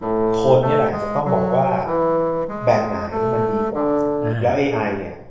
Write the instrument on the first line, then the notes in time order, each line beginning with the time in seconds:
bassoon
0.01 A2
0.61 A3
0.91 G#3
1.25 F#3
1.85 E3
2.48 G#3
3.11 A3
3.73 D3